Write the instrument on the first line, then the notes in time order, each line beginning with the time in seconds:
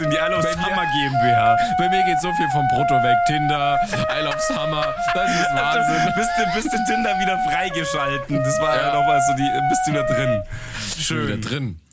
flute
0.00 D#5
0.56 G#5
1.12 F5
1.65 F#5
2.22 G#5
2.50 F#5
2.77 F5
3.30 F#5
3.59 F5
3.88 D#5
4.95 F5
6.64 F#5
7.69 C#5
8.30 D#5
8.81 F5
9.37 F#5
9.90 D#5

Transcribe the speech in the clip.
In die Isle of Bei mir- Summer GmbH. Bei mir geht so viel vom Brutto weg. Tinder, Isle of Summer. Das ist Wahnsinn. Also, bist du, bist du Tinder wieder freigeschalten? Das war ja, Ja. noch mal so die, bist du wieder drin. Schön. Wieder drin.